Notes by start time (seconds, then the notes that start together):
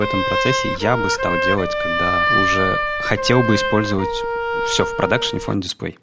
0.00 C5
0.80 A#4
1.17 C5
1.57 D5
3.15 C5
3.97 A#4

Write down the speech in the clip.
этом процессе я бы стал делать, когда уже хотел бы использовать все в продакшене фон дисплей.